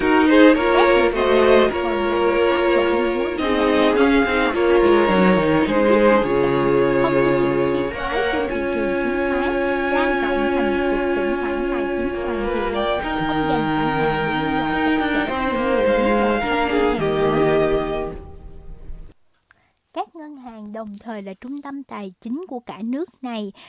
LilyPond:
<<
  \new Staff \with { instrumentName = "violin" } { \time 4/4 \tempo 4 = 106 ais'8 c''8 cis''4 dis''4 cis''4~ | cis''2 dis''4 f''4 | cis''2 c''4 cis''4~ | cis''2 fis''4 gis''4~ |
gis''1~ | gis''2~ gis''8 g''4.~ | g''1 | f''2 dis''2 | }
  \new Staff \with { instrumentName = "violin" } { \time 4/4 fis'8 gis'8 ais'4 c''4 ais'4~ | ais'2 gis'2 | ais'2 gis'2~ | gis'2 cis''2~ |
cis''1~ | cis''2 b'8 d''8 ais'4~ | ais'2. c''4~ | c''4 ais'8 gis'8 g'2 | }
  \new Staff \with { instrumentName = "viola" } { \time 4/4 dis'4 f'4 fis'4 f'4~ | f'2 dis'4 cis'8 dis'8 | f'4 dis'2 f'4~ | f'2 ais'4 f'4~ |
f'1~ | f'2. dis'4~ | dis'1~ | dis'4 d'4 ais2 | }
  \new Staff \with { instrumentName = "cello" } { \time 4/4 dis'4 ais4 a4 ais4~ | ais2 c'4 cis'8 c'8 | ais8 gis8 fis8 dis8 gis4 cis4~ | cis2 ais4 cis'4~ |
cis'1~ | cis'4. ais4. dis'16 dis8.~ | dis2 dis'8 d'8 c'8 ais8 | gis4 ais4 dis2 | }
>>